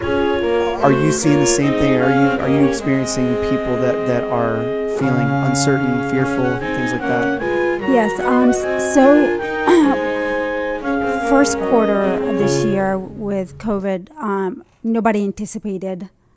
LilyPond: <<
  \new Staff \with { instrumentName = "clarinet" } { \time 4/4 \tempo 4 = 150 cis''2 c''4 cis''4 | dis''4 f''4 dis''8 cis''8 dis''4~ | dis''1~ | dis''8 f''2.~ f''8 |
fis''8 gis''4 fis''4 gis''4 ais''8~ | ais''8 fis''16 c'''16 d''16 fis''16 gis''2 g''8~ | g''8 gis''2~ gis''8 f''4~ | f''4 dis''4. cis''4. | }
  \new Staff \with { instrumentName = "horn" } { \time 4/4 gis'4 ais'4 c''4 ais'4 | gis'2 g'4 gis'4~ | gis'1~ | gis'1~ |
gis'4. cis''4 b'4 ais'8~ | ais'8 dis''2 ais'4.~ | ais'8 c''2~ c''8 gis'4 | ais'2 gis'2 | }
  \new Staff \with { instrumentName = "viola" } { \time 4/4 f'2 fis'4 f'4 | dis'4 cis'8 c'8 cis'4 c'4~ | c'1~ | c'8 cis'2.~ cis'8~ |
cis'8 dis'4 cis'4 f'4 fis'8~ | fis'2~ fis'8 f'4 dis'8~ | dis'2. cis'4~ | cis'2 c'4 f'4 | }
  \new Staff \with { instrumentName = "double bass" } { \time 4/4 cis'4 ais4 a4 ais4 | c'4 cis'4 ais4 gis4~ | gis1~ | gis8 cis2. cis'8~ |
cis'8 c'4 ais4 gis4 fis8~ | fis8 b4 c'4 d'4 dis'8~ | dis'8 gis2~ gis8 cis'8 c'8 | ais8 gis8 fis4 gis4 cis4 | }
>>